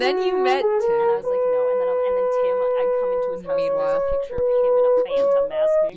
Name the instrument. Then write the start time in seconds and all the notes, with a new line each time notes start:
horn
0.00 F#4
0.60 G#4
0.80 A#4
1.23 B4
3.45 C#5
4.29 B4
5.07 C#5
5.50 D#5